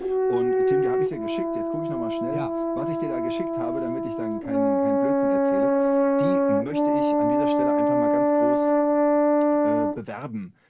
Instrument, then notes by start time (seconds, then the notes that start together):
horn
0.00 F#4
1.11 E4
4.43 C#4
6.65 D4